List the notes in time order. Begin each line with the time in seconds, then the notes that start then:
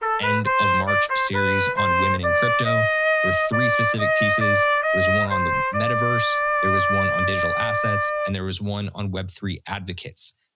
0.01 A4
0.21 B4
0.45 C5
0.86 D5
1.09 C5
1.33 B4
1.76 C5
2.23 D5
2.64 D#5
3.51 D5
3.98 D#5
4.40 D5
4.82 D#5
5.30 C5
5.73 D5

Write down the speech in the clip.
end of March series on women in crypto. There were three specific pieces there was one on the metaverse, there was one on digital assets, and there was one on Web3 advocates.